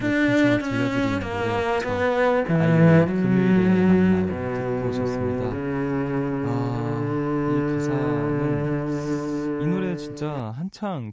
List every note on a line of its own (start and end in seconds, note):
0.00 0.60 D4
0.60 1.21 C#4
1.21 1.82 A#3
1.83 2.44 B3
2.48 3.06 E3
3.06 4.29 F#3
4.30 5.51 B2
5.51 6.73 C#3
6.73 10.40 D3